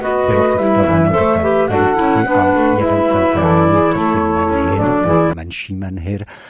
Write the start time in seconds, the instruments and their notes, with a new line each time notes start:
0.00 double bass B3, clarinet F#4, saxophone B4, flute D#5
0.32 double bass A3
0.56 double bass G3, clarinet E4, flute E5
0.86 double bass E3
1.10 double bass A3, clarinet A4, saxophone C5
1.41 clarinet G4, saxophone B4
1.67 double bass D4, clarinet F#4, saxophone A4, flute F#5
1.94 double bass C#4, clarinet E4
2.25 double bass B3, clarinet D4, saxophone B4
2.55 double bass A3
2.77 double bass G#3, clarinet E4, flute E5
3.08 double bass F#3
3.36 double bass E3, saxophone A4, flute D5
3.68 saxophone G#4
3.92 double bass A3, saxophone A4, flute C#5
4.49 double bass C#4
4.77 double bass F#3, clarinet D4, flute D5
5.04 double bass E3, clarinet E4, saxophone G#4